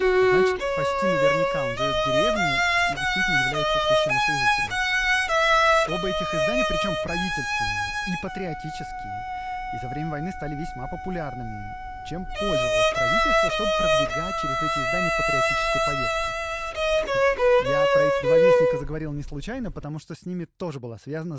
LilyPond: \new Staff \with { instrumentName = "violin" } { \time 4/4 \tempo 4 = 102 fis'4 cis''2 dis''4 | f''4 fis''4 dis''4 gis''4 | fis''4 e''4 dis''2 | gis''2 fis''2~ |
fis''1~ | fis''4 dis''4 e''4 dis''4 | e''1~ | e''8 dis''8 cis''8 b'8 cis''4 b'4 | }